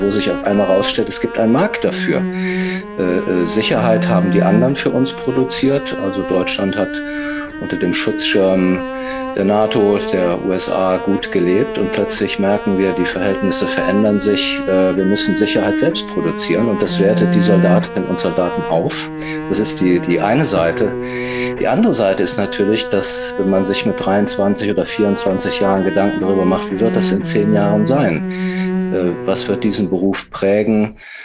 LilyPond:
\new Staff \with { instrumentName = "cello" } { \time 4/4 \tempo 4 = 64 cis'8 c'8 ais4 fis4 gis4 | f4 ais4 c'4 d'4 | dis'4 c'4 a4 ais4 | a4 ais4 c'4 cis'4 |
dis'4 gis4 f4 ais4 | dis2 b,4 b4~ | b2~ b8 ais8 b8 dis'8 | gis8 fis8 e4 fis4 b,4 | }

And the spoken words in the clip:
wo sich auf einmal herausstellt, es gibt einen Markt dafür. Äh, äh, Sicherheit haben die anderen für uns produziert. Also Deutschland hat unter dem Schutzschirm der NATO, der USA gut gelebt und plötzlich merken wir, die Verhältnisse verändern sich. Äh, wir müssen Sicherheit selbst produzieren und das wertet die Soldatinnen und Soldaten auf. Das ist die, die eine Seite. Die andere Seite ist natürlich, dass man sich mit 23 oder 24 Jahren Gedanken darüber macht, wie wird das in zehn Jahren sein? Äh, was wird diesen Beruf prägen?